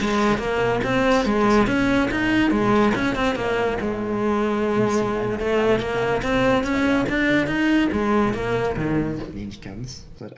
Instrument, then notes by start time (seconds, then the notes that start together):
cello
0.00 G#3
0.38 A#3
0.83 C4
1.25 G#3
1.67 C#4
2.11 D#4
2.50 G#3
2.95 C#4
3.15 C4
3.35 A#3
3.80 G#3
5.39 A3
5.79 A#3
6.22 C4
6.63 C#4
7.09 D4
7.47 D#4
7.92 G#3
8.34 A#3
8.76 D#3